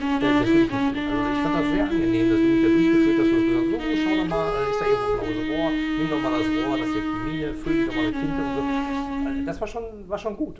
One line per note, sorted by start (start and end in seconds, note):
0.00 0.21 C#4
0.21 0.44 D4
0.44 0.68 E4
0.69 0.93 C#4
0.94 1.90 D4
1.90 3.79 E4
3.79 4.27 D#4
4.29 5.21 G#4
5.21 7.61 D#4
7.66 7.90 E4
7.90 8.12 D#4
8.12 9.56 C#4